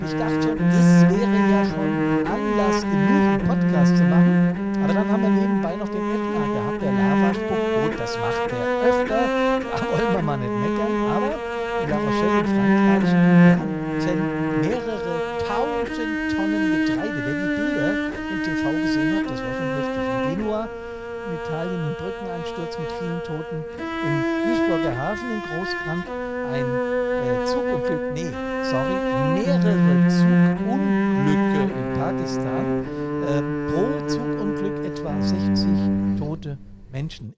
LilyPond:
\new Staff \with { instrumentName = "cello" } { \time 4/4 \tempo 4 = 53 dis8 f8 g8 dis8 gis8 g8 f4 | g4 gis4 g8 a8 ais8 b8 | c'8 ais8 gis4 ais8 gis8 g8 f8 | dis4 ais4 dis'4 d'4 |
dis'4 c'4 ais2~ | ais4 e'4 f'4 b4~ | b4 c'4 f4 g4 | c4 d2 g,4 | }